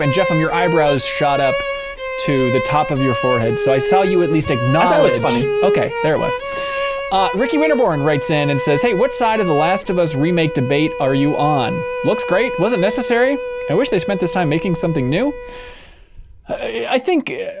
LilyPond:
\new Staff \with { instrumentName = "violin" } { \time 4/4 \tempo 4 = 122 c''4 ais'8. c''16 cis''2 | c''2 cis''4 gis'4~ | gis'4 cis''4 c''8 ais'8 gis'4 | ais'8 b'8 cis''4. b'8 ais'4 |
b'2. cis''4 | b'1~ | b'1~ | b'1 | }